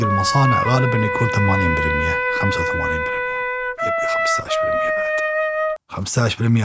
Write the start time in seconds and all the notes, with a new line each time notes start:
0.00 C#5
0.64 B4
3.77 E5
4.47 D#5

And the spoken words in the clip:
المصانع غالبا يكون 80% 85% يبقى 15% بعد. 15%